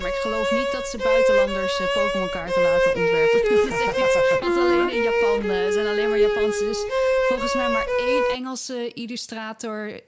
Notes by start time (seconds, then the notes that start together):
0.00 C#5
0.99 C5
1.47 C#5
2.47 C5
2.94 A#4
3.43 G#4
3.69 A#4
3.92 C5
4.42 F4
4.91 A#4
5.42 G#4
6.89 C5
7.37 C#5
7.87 B4